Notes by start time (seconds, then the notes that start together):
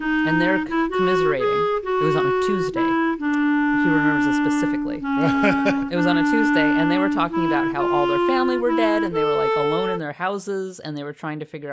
0.00 D#4
0.68 E4
0.89 F#4
1.36 G#4
1.83 F#4
2.72 E4
3.18 D4
5.00 C#4
5.93 D4
7.29 E4
7.75 F4
8.64 E4
9.10 A4